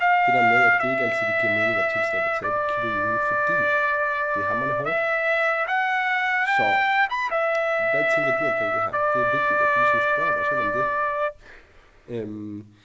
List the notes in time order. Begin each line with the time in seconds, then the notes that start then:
0.00 F5
0.79 E5
2.43 D5
4.85 E5
5.67 F#5
6.47 G5
7.09 B5
7.30 E5
8.92 D5